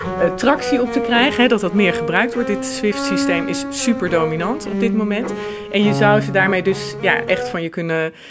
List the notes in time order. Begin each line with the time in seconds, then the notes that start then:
0.03 F#3
0.57 B3
0.85 A#3
1.17 G#3
1.75 A#3
2.36 C4
2.90 C#4
3.77 C4
4.09 A#3
4.38 G#3
4.65 G3
5.27 G#3
5.83 C#3
6.41 F#3
6.71 G#3
6.99 A#3
7.30 B3